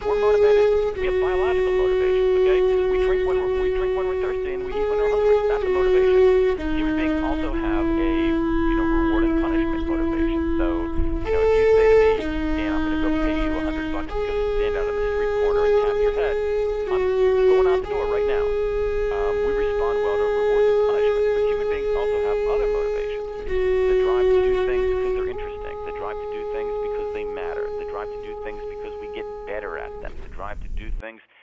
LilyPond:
\new Staff \with { instrumentName = "viola" } { \time 4/4 \tempo 4 = 64 gis'4 fis'2.~ | fis'4 gis'4 fis'4 dis'4 | e'1 | a'4 dis'2 gis'4~ |
gis'2 fis'4 gis'4~ | gis'1~ | gis'4 fis'2 gis'4~ | gis'1 | }